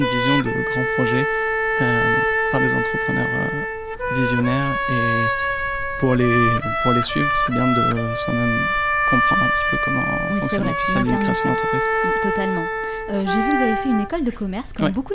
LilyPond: \new Staff \with { instrumentName = "oboe" } { \time 4/4 \tempo 4 = 136 b'4 a'2.~ | a'1~ | a'4 b'4 cis''2~ | cis''2 d''4 e''4 |
d''4 e''4 d''2~ | d''1 | cis''4 a'2.~ | a'2 g'2 | }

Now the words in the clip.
de visions de grands projets, euh, donc par des entrepreneurs euh, visionnaires et pour les pour les suivre, c'est bien de soi-même comprendre un petit peu comment Oui, fonctionne ficelles d'une création d'entreprise. Mm, Totalement. J'ai vu que vous avez fait une école de commerce, comme Ouais. beaucoup